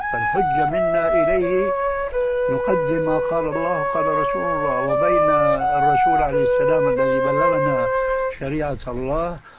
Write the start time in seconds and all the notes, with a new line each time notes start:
0.00 G#5
0.35 F#5
0.70 E5
1.40 C#5
2.12 B4
3.50 C#5
4.87 D5
5.58 F#5
6.30 B4
6.96 C5